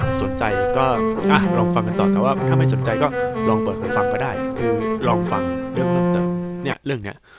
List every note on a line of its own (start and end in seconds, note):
0.00 0.47 C4
0.49 0.93 B3
0.93 1.17 A3
1.20 1.44 G3
1.44 1.91 F3
1.91 2.38 G3
2.38 2.86 C3
2.87 3.11 C4
3.11 3.34 B3
3.34 3.82 A3
3.87 4.32 B3
4.32 4.56 C4
4.59 4.79 A#3
4.79 5.03 A3
5.04 5.28 F3
5.28 5.75 C4
5.75 6.71 F3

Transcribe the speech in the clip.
สนใจก็อะลองฟังกันต่อแต่ว่าถ้าไม่สนใจก็ลองเปิดมาฟังก็ได้ คือลองฟังเรื่องเพิ่มเติมเนี่ยเรื่องเนี้ย